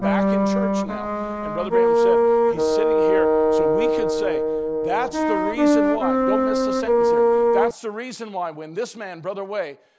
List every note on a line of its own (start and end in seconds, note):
0.00 0.86 G3
0.87 1.69 G#3
1.69 2.54 A#3
2.54 5.11 D#3
5.12 5.54 D#4
5.56 5.98 D4
5.99 6.85 C4
6.85 7.71 A#3